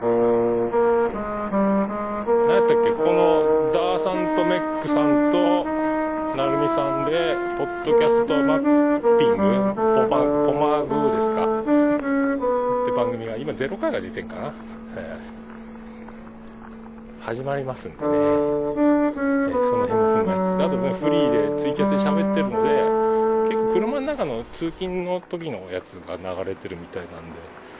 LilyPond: \new Staff \with { instrumentName = "bassoon" } { \time 4/4 \tempo 4 = 80 ais,4 ais8 gis8 g8 gis8 ais4 | dis4. dis'4 d'4 dis'8~ | dis'8 e'4 f'4 ais8 cis'8 d'8 | ais8 g8 a8 d4 a4 d'8 |
cis'8 b4 a2~ a8~ | a1 | d4 d'8 cis'8 b8 a8 fis4 | d4 g4 a2 | }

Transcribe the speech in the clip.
何やったっけ？このダーさんとメックさんとなるみさんでポッドキャストマッピング？ポマポマグーですか？って番組が今0回が出てんかな、えー、始まりますんでね、えー、その辺も踏まえつつ。あとねフリーでツイキャスで喋ってるので結構車の中の通勤の時のやつが流れてるみたいなんで、